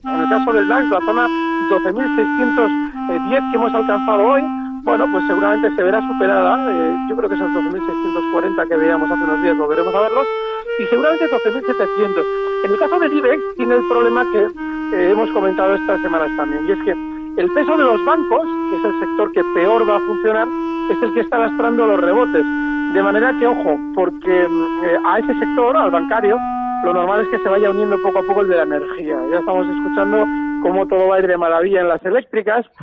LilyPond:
\new Staff \with { instrumentName = "clarinet" } { \time 4/4 \tempo 4 = 62 c'8 d'8 e'4 d'4 c'4~ | c'4 d'4 c'4. d'8 | e'4 d'4 a'4 ais'4 | g'2 f'4 dis'4~ |
dis'2 f'4 e'4 | f'4 e'4 d'2~ | d'4 e'4 d'8 cis'8 b4 | fis'2 e'8 d'4. | }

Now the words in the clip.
En el caso del DAX, la zona 12.610 que hemos alcanzado hoy, bueno, pues seguramente se verá superada. eh, yo creo que esos 12.640 que veíamos hace unos días volveremos a verlos y seguramente 12.700. En el caso del IBEX tiene el problema que eh, hemos comentado estas semanas también y es que el peso de los bancos, que es el sector que peor va a funcionar, es el que está lastrando los rebotes. De manera que, ojo, porque mm, eh, a ese sector, al bancario, lo normal es que se vaya uniendo poco a poco el de la energía. Ya estamos escuchando cómo todo va a ir de maravilla en las eléctricas.